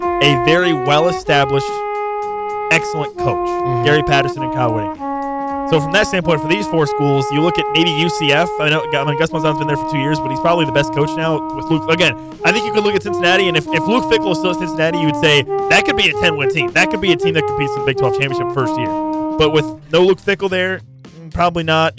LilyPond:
\new Staff \with { instrumentName = "saxophone" } { \time 4/4 \tempo 4 = 97 f'4 fis'4 gis'2~ | gis'4 f'2 dis'4 | cis'2 dis'4 gis'4~ | gis'2 ais'4 dis'4~ |
dis'1 | gis'4 f'4 dis'2 | d'4 g'4 gis'8 g'16 f'16 dis'8 f'16 g'16 | gis'4 g'8 f'8 dis'2 | }